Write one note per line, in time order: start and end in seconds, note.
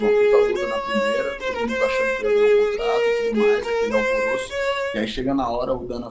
0.00 0.55 G#4
0.55 1.39 C#5
1.40 1.53 C5
1.53 1.67 A#4
1.68 2.22 C5
2.22 2.77 G#4
2.77 3.33 A#4
3.34 3.62 G#4
3.63 3.91 A#4
3.91 4.47 C5
4.49 5.05 C#5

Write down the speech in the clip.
uma puta luta na primeira, todo mundo achando que eu ia ganhar um contrato e tudo mais, aquele alvoroço. E aí chega na hora, o Dana